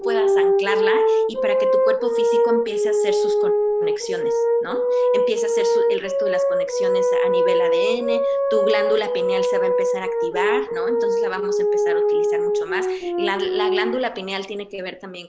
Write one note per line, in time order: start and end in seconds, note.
0.00 0.65 G4
0.65 1.32 A4
1.34 1.99 C5
1.99 2.65 A#4
2.65 3.99 G#4
4.00 4.66 A#4
4.68 5.33 B4
5.33 6.00 A#4
6.03 6.67 C#5
6.67 7.99 B4
7.99 8.99 C#5
9.02 10.02 B4
10.02 10.31 A#4
10.31 10.65 G#4
10.67 11.33 A#4
11.33 12.66 G#4
12.66 12.99 F#4
13.00 13.32 F4
13.32 13.99 F#4